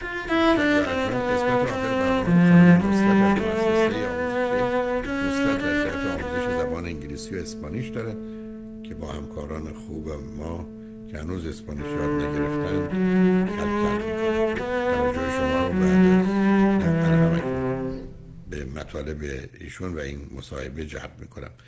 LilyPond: \new Staff \with { instrumentName = "cello" } { \time 4/4 \tempo 4 = 107 f'8 e'8 d'8 c'8 b4 c'4 | f4 g4 a4 b4~ | b4 cis'4 d'8 cis'8 b4 | a1~ |
a1~ | a4 d2 fis4 | gis4 a4 b4 c'4 | fis4 g4 e4 c4 | }